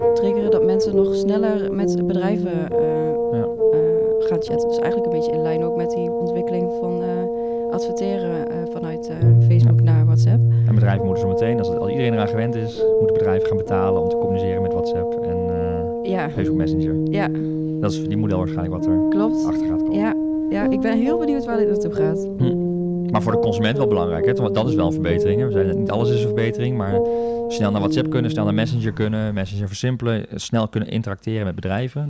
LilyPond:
\new Staff \with { instrumentName = "tuba" } { \time 4/4 \tempo 4 = 67 ais8 a8 g4 f4 ais4 | a4 ais2.~ | ais2~ ais16 ais,4.~ ais,16~ | ais,16 ais2 a4 ais8.~ |
ais2~ ais16 dis4.~ dis16~ | dis4 dis'2 c'8 ais8 | gis8 g8 f4 ais8 gis8 g8 dis8 | gis8 g8 gis4 ais4 dis4 | }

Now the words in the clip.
triggeren dat mensen nog sneller met bedrijven Ja. gaan chatten. Dus eigenlijk een beetje in lijn ook met die ontwikkeling van adverteren eh, vanuit eh, Facebook naar WhatsApp. En bedrijven moeten zo meteen, als, het, als iedereen eraan gewend is, moeten bedrijven gaan betalen om te communiceren met WhatsApp en eh, Ja, Facebook Messenger. ja, Dat is voor die model waarschijnlijk wat er klopt. achter gaat komen. Ja, ja, ik ben heel benieuwd waar dit naartoe gaat. Maar voor de consument wel belangrijk, hè? Want dat is wel een verbetering. Hè? We zeiden net, niet alles is een verbetering, maar snel naar WhatsApp kunnen, snel naar Messenger kunnen, Messenger versimpelen, snel kunnen interacteren met bedrijven.